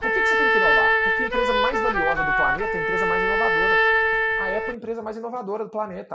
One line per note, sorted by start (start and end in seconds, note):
0.01 1.31 A4
1.31 1.72 B4
1.72 1.93 A4
1.93 2.15 G4
2.15 2.58 F#4
2.58 4.74 A4